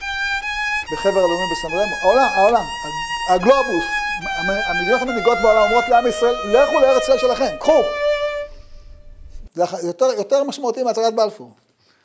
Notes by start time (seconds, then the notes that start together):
0.00 G5
0.42 G#5
0.86 A#5
1.68 G#5
2.55 A#5
3.40 G#5
4.21 G5
5.07 F5
5.92 D#5
7.63 D5